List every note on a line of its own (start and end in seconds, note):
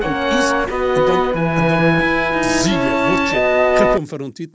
0.00 0.68 A#3
0.00 0.66 C#4
0.00 0.68 C#5
0.00 0.66 F#5
0.66 1.34 B3
0.66 1.32 F#4
0.66 2.67 B4
0.66 1.35 D#5
1.34 2.00 E3
1.34 3.31 E4
1.34 2.65 G#5
2.01 2.33 E4
2.33 2.66 D#4
2.65 3.32 C#4
2.65 3.33 C#5
2.65 3.96 A5
3.31 3.98 B3
3.31 3.97 F#4
3.31 3.98 D#5